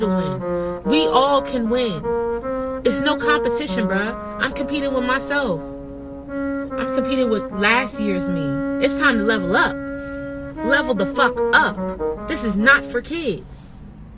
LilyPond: \new Staff \with { instrumentName = "bassoon" } { \time 4/4 \tempo 4 = 148 fis4 f4 dis4 cis4 | gis4 ais4 c'4 cis'4 | ais4 fis4 gis4 cis4~ | cis2.~ cis8 cis'8~ |
cis'8 c'2 gis4 cis'8~ | cis'1~ | cis'2 dis'4 cis'8 b8 | ais8 gis8 fis8 dis8 gis4 cis4 | }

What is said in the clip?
to win. We all can win. It's no competition, bruh. I'm competing with myself. I'm competing with last year's me. It's time to level up. Level the fuck up. This is not for kids.